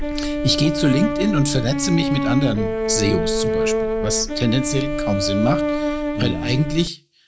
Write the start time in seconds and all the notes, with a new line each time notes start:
0.00 D4
1.68 C#4
2.56 A3
4.29 D4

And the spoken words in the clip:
ich gehe zu LinkedIn und vernetze mich mit anderen SEOs zum Beispiel, was tendenziell kaum Sinn macht, weil mhm. eigentlich